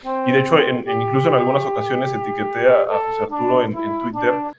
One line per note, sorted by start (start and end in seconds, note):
0.02 0.85 C4
0.85 2.87 G4
2.87 3.28 A4
3.28 3.69 D4
3.71 4.11 E4
4.11 4.52 D4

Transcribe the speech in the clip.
y de hecho, en, en, incluso en algunas ocasiones etiqueté a, a José Arturo en, en Twitter